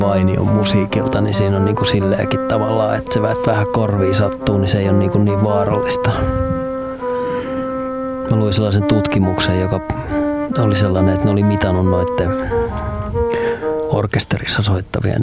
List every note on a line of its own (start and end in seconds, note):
0.00 0.43 F#3
0.44 0.88 G3
0.88 1.31 C3
1.31 1.52 G3
1.52 1.74 A3
1.74 1.96 B3
1.99 2.20 G3
2.20 3.04 C4
3.04 3.92 B3
3.95 4.38 C4
4.38 4.81 C3
4.81 5.25 F3
5.26 5.46 G3
5.46 5.68 A3
5.69 6.13 B3
6.13 6.98 C4
6.98 7.42 B3
7.42 8.74 C4
8.78 9.20 D4
9.20 10.07 D#4
10.08 10.50 D4
10.50 10.94 C4
10.94 11.38 D4
11.39 11.82 D#4
11.82 12.24 B3
12.24 12.46 C4
12.49 12.68 A#3
12.68 13.12 G#3
13.12 13.56 A#3
13.60 14.03 D#3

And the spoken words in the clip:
Vainion musiikilta, niin siinä on niin kuin silleenkin tavallaan, että se vähän korviin sattuu, niin se ei ole niin, kuin niin vaarallista. Mä luin sellaisen tutkimuksen, joka oli sellainen, että ne oli mitannut noitten orkesterissa soittavien